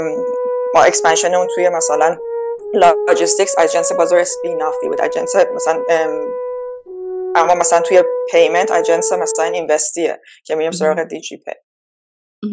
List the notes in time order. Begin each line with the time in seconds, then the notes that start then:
0.00 B4
0.85 G#4
1.29 A#4
1.71 B4
2.15 A#4
2.59 G#4
3.41 C#5
4.28 B4
6.86 F#4
7.52 B4
8.33 A4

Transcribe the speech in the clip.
ما اکسپنشن اون توی مثلا logistics از جنس بازار spin-off ی بود. از جنس مثلا اما مثلا توی payment اجنس مثلا invest یه که میریم سراغ دیجی‌پی.